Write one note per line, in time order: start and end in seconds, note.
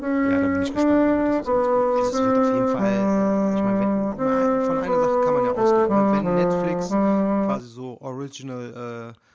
0.00 0.69 C#4
0.74 1.43 D4
1.45 2.11 B3
2.11 2.78 C4
2.78 4.16 G3
4.17 4.85 C4
4.85 5.54 B3
5.55 5.88 A3
5.88 6.22 G3
6.22 6.89 F3
6.89 7.58 G3